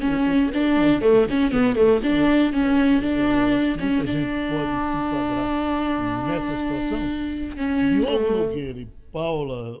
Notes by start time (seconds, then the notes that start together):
0.00 C#4
0.53 D4
1.01 A3
1.29 C#4
1.51 B3
1.75 A3
2.03 D4
2.53 C#4
3.02 D4
3.79 C#4
4.06 D4
7.57 C#4
8.08 A3